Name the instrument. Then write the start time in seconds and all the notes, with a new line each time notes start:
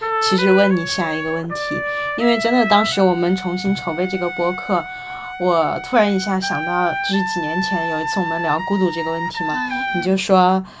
trumpet
0.01 A4
0.37 B4
0.70 C#5
1.49 D5
2.19 E5
2.91 F#5
6.41 G5
7.12 A5
8.58 A#5
9.34 A5
9.70 G5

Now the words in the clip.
其实问你下一个问题，因为真的当时我们重新筹备这个播客，我突然一下想到，就是几年前有一次我们聊孤独这个问题嘛，你就说，